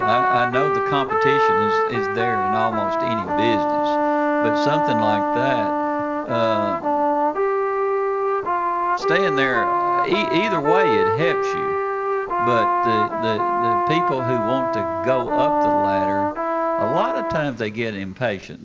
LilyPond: \new Staff \with { instrumentName = "trombone" } { \time 4/4 \tempo 4 = 110 fis'4 g'4 a'4. g'8 | fis'4 e'4 d'2~ | d'2.~ d'8 e'8~ | e'8 d'4 g'2 f'8~ |
f'8 g'4 f'4 e'4 a'8~ | a'8 g'2 f'4. | e'8 f'4. e'2 | d'2 e'2 | }